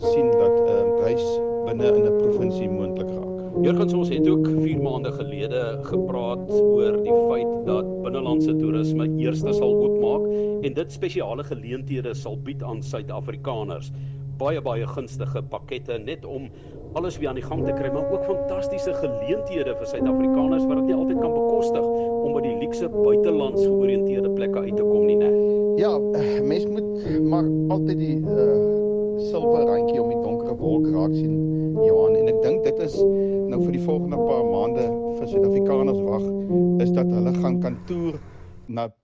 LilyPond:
\new Staff \with { instrumentName = "tuba" } { \time 4/4 \tempo 4 = 51 ais4. gis8 fis4 f8 dis8 | cis4 fis8 gis8 ais8 fis8 dis4 | gis4 cis2.~ | cis2. cis'4~ |
cis'4 c'4 ais4. gis8 | g4 gis2 dis4 | gis4 ais4 dis4 a4 | g8 f8 ais4 g4 f4 | }